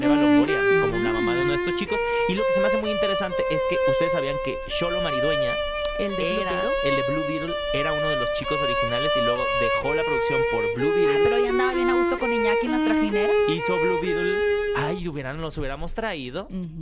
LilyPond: \new Staff \with { instrumentName = "violin" } { \time 4/4 \tempo 4 = 128 d'4 g'4 f'2 | ais'4 c''4 d''4 c''4~ | c''2 d''2~ | d''4 cis''2. |
d''2 cis''4 d''4 | cis''4 ais'2 gis'4~ | gis'8 fis'8 f'4 ais'4 dis'4 | gis'4 ais'4 gis'2 | }